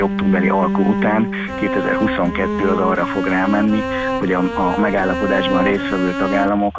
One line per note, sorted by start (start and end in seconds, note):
0.00 1.46 G3
1.47 2.21 C4
2.23 2.95 G#3
2.95 3.68 C#4
3.68 4.23 C4
4.23 4.97 A#3
5.00 5.74 C4
5.75 6.48 C#4